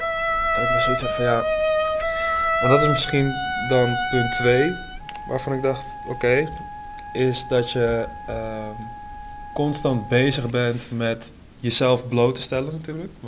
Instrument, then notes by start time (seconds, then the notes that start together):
violin
0.00 E5
1.01 D#5
2.00 E5
3.02 F#5
4.98 G#5